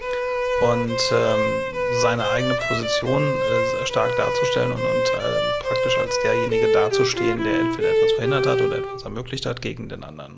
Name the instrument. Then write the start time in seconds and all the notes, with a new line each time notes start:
violin
0.00 B4
0.88 C5
1.72 B4
2.19 C5
2.39 D5
2.59 E5
2.82 D5
3.05 C5
3.89 B4
4.76 C5
5.19 D5
5.63 C5
6.06 B4
6.49 A4
6.90 G4
7.15 F4
7.37 E4
7.79 A4
8.21 G4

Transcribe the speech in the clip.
und ähm, seine eigene Position äh, stark darzustellen und, und äh, praktisch als derjenige dazustehen, der entweder etwas verhindert hat oder etwas ermöglicht hat gegen den anderen.